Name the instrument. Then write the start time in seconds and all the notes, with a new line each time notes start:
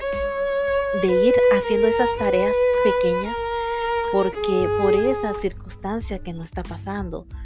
violin
0.00 C#5
1.08 B4
1.62 A#4
2.17 B4
3.24 A#4
4.34 G#4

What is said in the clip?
de, ir haciendo esas tareas pequeñas porque por esa circunstancia que nos está pasando,